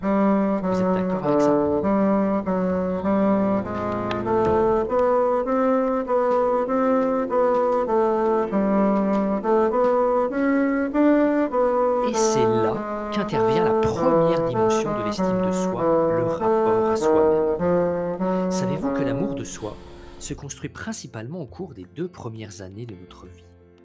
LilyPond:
\new Staff \with { instrumentName = "bassoon" } { \time 4/4 \tempo 4 = 99 g4 fis4 d4 g4 | fis4 g4 gis4 a4 | b4 c'4 b4 c'4 | b4 a4 g4. a8 |
b4 cis'4 d'4 b4 | a4 gis4 a4 e4 | a8 gis8 fis4 e4 a4 | dis4 f4 fis4 cis4 | }